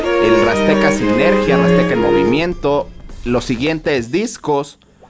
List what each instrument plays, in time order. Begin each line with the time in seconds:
0.00 cello A#3, viola F4, violin A#4 C#5
0.28 cello G#3
0.51 cello G3, viola D#4, violin D#5
0.72 violin C#5
0.99 cello G#3, violin G#4 C5
1.21 cello G3
1.45 cello F3, viola C#4, violin C#5
1.68 viola D#4
1.92 cello C#3, viola F4, violin A#4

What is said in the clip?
El Rasteca Sinergia, Rasteca en Movimiento. Los siguientes discos